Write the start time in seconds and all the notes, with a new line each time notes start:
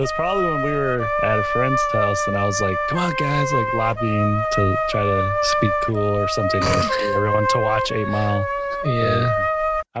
0.02 D#5
0.98 D5
2.95 C5
3.95 D#5
4.91 D5
5.93 D#5
6.88 C5
7.87 C#5
8.83 D#5